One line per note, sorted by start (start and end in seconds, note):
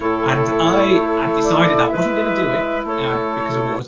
0.00 0.93 A2
0.00 3.79 E4
0.00 1.91 A4
0.00 1.42 C#5
0.93 1.88 A3
1.43 1.87 D5
1.87 2.84 G#3
1.87 2.87 B4
1.87 2.82 E5
2.84 3.79 A3
2.84 3.79 A4
2.84 3.79 C#5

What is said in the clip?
and I, I decided I wasn't going to do it uh, because of what was